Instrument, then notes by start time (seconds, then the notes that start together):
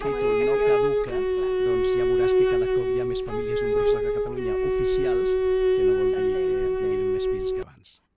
viola
0.00 G#4
1.09 F#4
3.28 G#4
4.36 F#4